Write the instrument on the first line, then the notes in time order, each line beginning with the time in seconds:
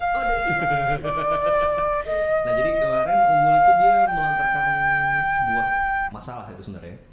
flute
0.00 F5
1.02 D5
2.04 D#5
3.06 F5
4.07 G5